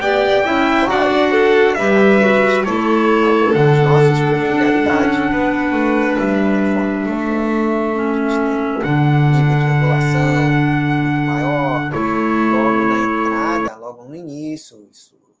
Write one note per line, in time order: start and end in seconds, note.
0.00 0.44 B3
0.00 0.45 G4
0.00 0.45 D5
0.00 0.89 G5
0.44 0.89 C#4
0.44 0.88 E4
0.44 0.89 E5
0.88 1.78 D4
0.88 1.76 F#4
0.88 1.31 D5
0.88 1.74 F#5
1.31 1.75 A4
1.74 2.66 G3
1.74 2.20 G4
1.74 2.65 B4
1.74 2.62 E5
2.20 2.64 F#4
2.64 3.54 A3
2.64 3.53 E4
2.64 5.30 A4
2.64 3.52 C#5
3.54 4.40 D3
3.54 7.94 D4
3.54 6.18 F#5
4.40 4.85 D4
4.87 5.31 C#4
5.31 5.72 B3
5.31 7.07 B4
5.72 6.16 A3
6.18 7.06 G3
6.18 8.83 E5
7.06 8.82 A3
7.06 13.68 A4
7.94 8.83 C#4
8.83 11.92 D3
8.83 11.92 D4
8.83 11.92 F#5
11.92 13.68 A3
11.92 13.68 E4
11.92 13.68 C#5